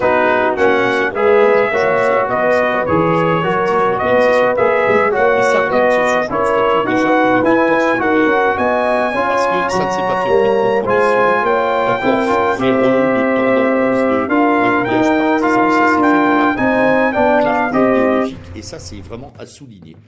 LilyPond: <<
  \new Staff \with { instrumentName = "trumpet" } { \time 4/4 \tempo 4 = 105 b'4 fis''4 e''2 | dis''4 cis''2 dis''4 | e''4 fis''4 dis''4 cis''4 | fis''4 gis''4 fis''4 gis''4~ |
gis''4 ais''2 gis''4 | g''2 e''2~ | e''4 f''4 g''4 f''4 | g''4 gis''4 g''8 f''8 dis''4 | }
  \new Staff \with { instrumentName = "horn" } { \time 4/4 fis'2 b'4 cis''4 | b'2 ais'4 b'4~ | b'4 cis''4 b'4 ais'4 | b'2 ais'4 dis''4 |
cis''2. c''4 | cis''4 ais'4 c''2~ | c''4 ais'2.~ | ais'4 c''4 d''4 c''4 | }
  \new Staff \with { instrumentName = "trombone" } { \time 4/4 dis'4 cis'4 gis'4 fis'4~ | fis'4 gis'4 fis'2 | gis'4 fis'2 e'4 | fis'4 e'4 fis'2 |
f'4 fis'4 ais4 f'4~ | f'4 e'8 f'8 g'2~ | g'4 f'4 dis'4 f'4~ | f'4 dis'4 d'4 g'4 | }
  \new Staff \with { instrumentName = "tuba" } { \time 4/4 b4 ais4 gis4 ais4 | b4 e4 fis4 b4 | ais8 gis8 ais4 b4 cis'4 | dis'4 e'4 dis'8 cis'8 b4 |
cis'4 fis4 g4 gis4 | ais4 c'8 cis'8 c'2~ | c'4 d'4 dis'2 | d'4 c'4 b4 c'4 | }
>>